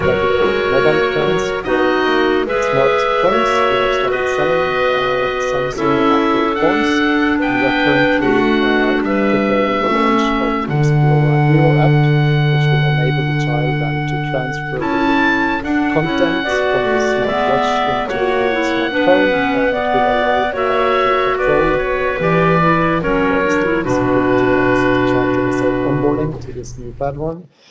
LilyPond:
<<
  \new Staff \with { instrumentName = "oboe" } { \time 4/4 \tempo 4 = 73 cis''2 dis''4 e''4~ | e''4 dis''2 e''4 | fis''4 g''4 fis''4 e''4~ | e''4 fis''2.~ |
fis''2 a''4 fis''4~ | fis''4 e''4 fis''2~ | fis''4 e''4 d''8 cis''8 d''4 | cis''4 b'2. | }
  \new Staff \with { instrumentName = "clarinet" } { \time 4/4 ais'2 fis'4 b'4 | cis''4 b'2 a'4~ | a'4 b'4 fis'4 b'4 | a'1~ |
a'1 | d''2 cis''4 b'4 | d''4 cis''4 b'2 | ais'4 fis'2. | }
  \new Staff \with { instrumentName = "clarinet" } { \time 4/4 fis'2 dis'4 gis'4 | fis'2. e'4 | d'1 | cis'4 d'2.~ |
d'2 e'4 d'8 e'8 | fis'4 b4 fis'8 e'8 d'8 cis'8 | b4 fis'2 g'8 e'8 | cis'8 d'16 e'16 d'2. | }
  \new Staff \with { instrumentName = "double bass" } { \time 4/4 fis8 gis8 ais8 fis8 b8 ais8 gis4 | ais4 b2 cis'4 | d'4 b4 a4 g4 | a4 d2.~ |
d2 cis'4 d'8 cis'8 | b8 a8 gis4 ais4 b4~ | b4 ais4 b4 e4 | fis4 b,2. | }
>>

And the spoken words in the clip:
regular mobile plans for smartphones. We have started selling Samsung and Apple phones, and we are currently uh, preparing the launch of the Xplora Hero app, which will enable the child then to transfer the content from the smartwatch into the smartphone. Uh, it will allow parental control, uh, giving the parents the security that the child gets a safe onboarding to this new platform.